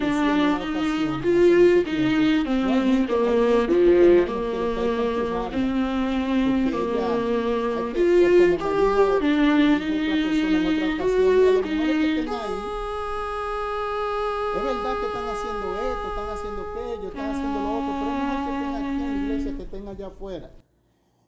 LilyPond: \new Staff \with { instrumentName = "viola" } { \time 4/4 \tempo 4 = 98 d'4 dis'4 f'4 dis'4 | c'4 ais4 f4 ais4~ | ais4 c'2 ais4~ | ais4 f'4 g'4 d'4 |
dis'2 fis'4 dis'4 | gis'1~ | gis'1 | cis'1 | }